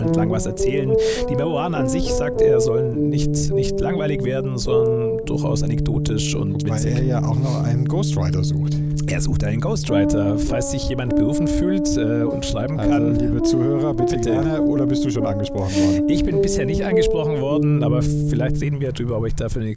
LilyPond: \new Staff \with { instrumentName = "tuba" } { \time 4/4 \tempo 4 = 103 e8 fis8 g8 a8 b4 c'8 b8 | a4 d4 g2 | a4 d2.~ | d1~ |
d4 d'4 cis'4 d'4~ | d'4 cis'4 d'4 e'4 | f'8 e'8 d'4 cis'4 d'4 | g4 a4 d2 | }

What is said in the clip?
entlang was erzählen. Die Memoiren an sich, sagt er, sollen nicht, nicht langweilig werden, sondern durchaus anekdotisch und Wobei witzig. er ja auch noch einen Ghostwriter sucht. Er sucht einen Ghostwriter. Falls sich jemand berufen fühlt äh, und schreiben Also, kann. liebe Zuhörer, bitte, Bitte. gerne. Oder bist du schon angesprochen worden? Ich bin bisher nicht angesprochen worden, aber vielleicht reden wir darüber, ob ich dafür eine